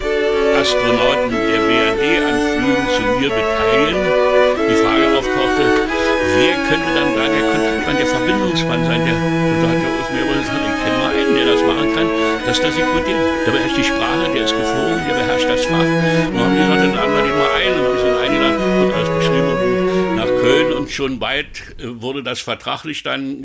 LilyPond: <<
  \new Staff \with { instrumentName = "violin" } { \time 4/4 \tempo 4 = 92 d''2 e''4 fis''4~ | fis''4 e''4 d''4 e''4 | fis''4 gis''2 fis''4~ | fis''4 gis''2.~ |
gis''2~ gis''8. fis''4~ fis''16 | gis''2 fis''2 | gis''4 fis''4 e''4 dis''4 | e''8 dis''8 cis''2 b'4 | }
  \new Staff \with { instrumentName = "violin" } { \time 4/4 a'4 b'4 a'2 | b'4 cis''4 b'4 a'8 gis'8 | fis'4 b'4 cis''2 | b'1 |
dis''4 gis'4 cis''4 b'4~ | b'4 cis''2 b'4~ | b'4 ais'4 b'8 cis''8 b'4~ | b'2~ b'8 ais'8 fis'4 | }
  \new Staff \with { instrumentName = "viola" } { \time 4/4 fis'2 e'4 d'4~ | d'4 a'4 fis'4 e'4 | b'8 a'8 gis'8 fis'8 e'2 | dis'4 e'2. |
dis'4 e'2 dis'4 | e'2. dis'4 | e'8 dis'8 cis'4 gis'4 fis'4 | e'8 fis'8 gis'4 fis'8. e'16 dis'4 | }
  \new Staff \with { instrumentName = "cello" } { \time 4/4 d'8 cis'8 b4 cis'4 d'4 | b4 a4 b4 cis'4 | dis'4 e'8 dis'8 cis'8 b8 a4 | b4 e2 e'8 dis'8 |
cis'8 c'8 cis'8 b8 a4 b4 | e'8 dis'8 cis'8 b8 a4 b4 | e4 fis4 gis8 ais8 b8 ais8 | gis8 fis8 e4 fis4 b,4 | }
>>